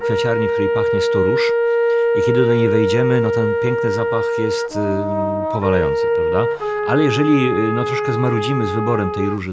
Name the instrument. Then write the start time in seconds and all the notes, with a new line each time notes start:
trombone
0.00 A#4
4.70 D#4
5.62 A#4
6.59 G#4